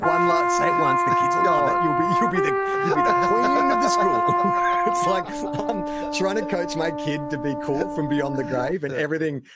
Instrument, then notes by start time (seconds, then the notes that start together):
trombone
0.03 F4
2.34 G4
2.94 F4
5.25 D4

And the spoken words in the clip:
it one, la- say it once. The kids will Go love on. it. You'll be, you'll be the, you'll be the queen of the school. it's like I'm trying to coach my kid to be cool from beyond the grave, and everything.